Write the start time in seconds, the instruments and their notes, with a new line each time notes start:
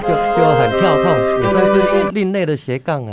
0.00 bassoon G#3, clarinet G#4, oboe C5, flute F5
0.33 bassoon A#3
0.68 bassoon C4, clarinet G4, flute D#5
1.39 bassoon G3, oboe B4, flute D5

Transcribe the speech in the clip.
就就很跳痛，也算是另另类的斜杠啊。